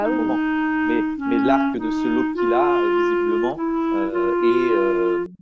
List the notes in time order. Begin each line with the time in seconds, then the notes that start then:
0.00 D#4
1.17 C#4
1.76 D#4
2.34 F4
3.54 E4
4.11 F4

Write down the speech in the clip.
Bah tout oui. moment. Mais, mais l'arc de ce Loki-là, euh, visiblement, euh, est, euh,